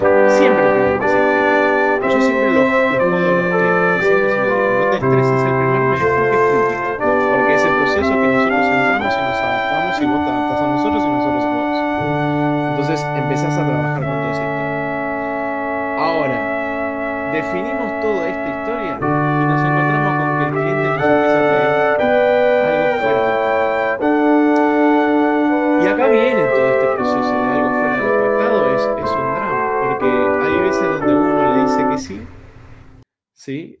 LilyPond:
<<
  \new Staff \with { instrumentName = "trumpet" } { \time 4/4 \tempo 4 = 60 g'4 d''4 e''4 d''4~ | d''4 c''2 d''4 | e''8 f''8 g''4 fis''2~ | fis''2 e''2~ |
e''2. d''4~ | d''8 e''8 fis''4 g''2 | fis''2 e''4 d''4~ | d''4 c''4 b'4 a'4 | }
  \new Staff \with { instrumentName = "horn" } { \time 4/4 d'4 g'4. c''4. | b'4 g'4 a'4 g'4~ | g'4 a'2.~ | a'1~ |
a'1~ | a'4 d''2 cis''4 | a'4. b'8 c''4 d'4 | b'4 a'4 d'8 e'8 fis'4 | }
  \new Staff \with { instrumentName = "trombone" } { \time 4/4 b4 d'4 c'4. a'8 | g'8 f'8 e'4 f'4 d'4 | c'8 d'8 e'4 d'2~ | d'2 cis'2~ |
cis'2. fis'4~ | fis'8 g'8 a'4 b'4 e'4 | d'2 a'8 g'8 fis'4 | e'4. fis'8 g'4 d'4 | }
  \new Staff \with { instrumentName = "tuba" } { \time 4/4 g4 b4 c'4 f4 | g4 c4 a4 b4 | c'4 cis'4 d'2 | d2 a2~ |
a2. d4~ | d4 d'8 cis'8 b4 a4 | d'2 a4 b4 | gis4 a4 b8 cis'8 d'8 c'8 | }
>>